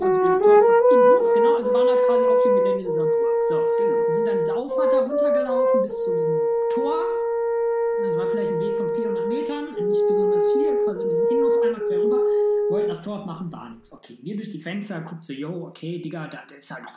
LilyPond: \new Staff \with { instrumentName = "horn" } { \time 4/4 \tempo 4 = 148 fis'4 gis'8 ais'8 b'4 ais'4 | b'2. ais'4~ | ais'2.~ ais'8 c''8~ | c''8 d''4 c''4 ais'4.~ |
ais'1~ | ais'1 | gis'2. ais'4~ | ais'4 gis'2. | }